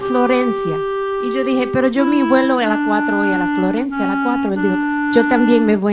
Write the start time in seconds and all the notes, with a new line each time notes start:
0.00 G4
1.94 E4
2.59 D4
3.87 C#4
4.52 D4